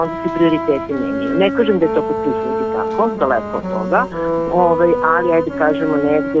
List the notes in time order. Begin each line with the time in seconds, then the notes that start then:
0.01 E4
0.89 C#4
1.80 A3
3.16 G#3
3.62 F#3
4.11 E3
4.55 B3
5.48 C#4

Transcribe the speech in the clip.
onda se prioriteti menjaju. Ne kažem da je to kod svih ljudi tako, daleko od toga, ovaj, ali ajde kažemo negde